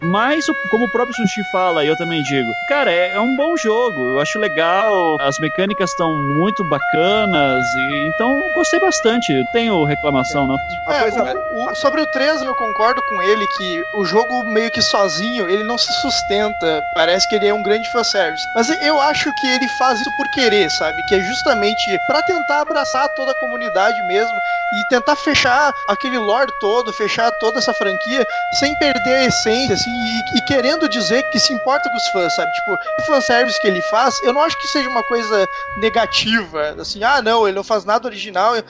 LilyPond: \new Staff \with { instrumentName = "trumpet" } { \time 4/4 \tempo 4 = 53 cis''4 fis''4 f''4 dis''4~ | dis''4 cis''4 f''4 dis''4 | f''2 dis''4 cis''4 | dis''2 f''2 |
fis''4 gis''4 fis''4 f''4 | dis''4 f''4 cis''2 | dis''4 f''4 fis''4 dis''4 | f''4 dis''4 cis''2 | }